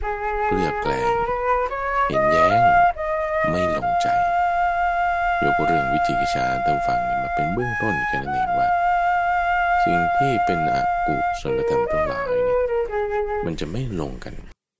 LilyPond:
\new Staff \with { instrumentName = "flute" } { \time 4/4 \tempo 4 = 142 gis'2 ais'4 b'4 | cis''4 dis''4 f''4 dis''4~ | dis''4 f''2.~ | f''1~ |
f''2 gis''4. fis''8 | f''1~ | f''2. ais'4 | dis''8 cis''8 b'4 ais'8 gis'4. | }